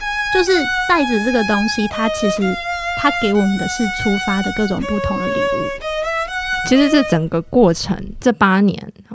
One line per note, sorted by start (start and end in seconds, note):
0.00 0.46 G#5
0.46 0.93 F#5
0.93 1.90 G#5
1.90 2.39 D#5
2.41 3.34 F5
3.34 4.79 F#5
4.82 5.78 C#5
5.81 6.04 D#5
6.04 6.27 E5
6.27 6.75 F#5
6.75 7.23 D#5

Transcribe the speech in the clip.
就是带着这个东西，他其实他给我们的是出发的各种不同的礼物。其实这整个过程，这八年，